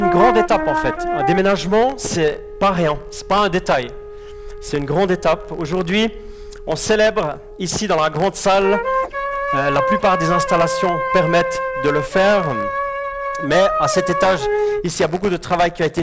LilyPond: \new Staff \with { instrumentName = "flute" } { \time 4/4 \tempo 4 = 129 f'4 dis'4 f'8 g'8 gis'4~ | gis'1~ | gis'1~ | gis'1~ |
gis'2~ gis'8 ais'8 c''8 cis''8~ | cis''4 c''8 cis''4 c''4.~ | c''2 cis''2~ | cis''4 dis''4 cis''4 gis'4 | }